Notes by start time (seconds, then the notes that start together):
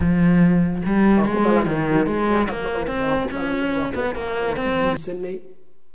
0.00 F3
0.86 G3
1.25 G#3
1.66 D#3
2.06 G#3
2.49 A#3
2.86 C4
3.31 C#4
3.95 B3
4.15 A#3
4.56 C4